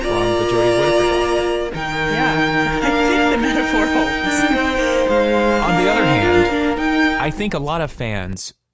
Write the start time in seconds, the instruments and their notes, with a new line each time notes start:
0.00 cello A#3, viola F4, violin D5 A#5
1.73 cello D#3, viola D#4, violin A#4 G5
2.80 cello A#3, viola D4, violin F5
3.37 viola D#4, cello D#4, violin G5
4.24 cello D4
4.52 cello C4, violin C5
4.77 cello A#3
5.08 cello G#3, violin F5
5.62 cello A#3, viola D4, violin A#4
5.91 cello C4, viola D#4
6.21 cello D4, viola F4
6.49 cello A#3, viola D4
6.76 viola D#4, cello D#4, violin G5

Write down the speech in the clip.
from the Jodie Whittaker doctor. Yeah, I think the metaphor holds. On the other hand, I think a lot of fans